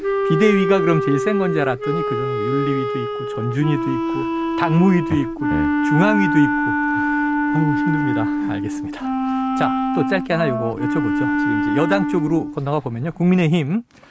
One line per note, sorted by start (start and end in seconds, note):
0.00 1.78 G4
1.78 3.57 G#4
3.59 5.36 E4
5.36 8.95 D4
9.00 10.27 C4
10.27 10.72 A3
10.76 12.55 D4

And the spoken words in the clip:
비대위가 그럼 제일 센 건지 알았더니 그 전에 뭐 윤리위도 있고 전준위도 있고 당무위도 있고 네. 중앙위도 있고 아유 힘듭니다. 알겠습니다. 자, 또 짧게 하나 요거 여쭤보죠. 지금 이제 여당 쪽으로 건너가 보면요. 국민의힘